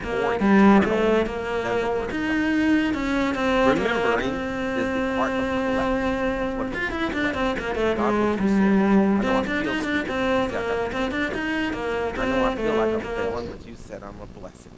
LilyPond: \new Staff \with { instrumentName = "cello" } { \time 4/4 \tempo 4 = 143 ais4 g4 a4 ais4~ | ais4 dis'2 cis'4 | c'4 ais4 c'2~ | c'1 |
f'8 e'8 d'8 c'8 ais8 a8 gis4 | g2 c'8 d'8 dis'8 d'8 | c'4 ais4 c'8 d'8 dis'4 | ais4 c'4 a4 ais4 | }